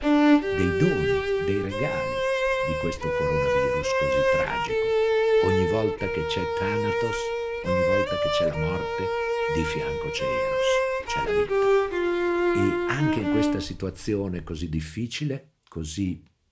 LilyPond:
\new Staff \with { instrumentName = "violin" } { \time 4/4 \tempo 4 = 141 d'4 g'2. | c''2. b'4~ | b'4 c''4. ais'8 a'4~ | a'2 ais'2~ |
ais'2 c''4 d''4 | ais'1 | c''2 ais'8 gis'8 g'4 | f'2~ f'8 dis'8 d'4 | }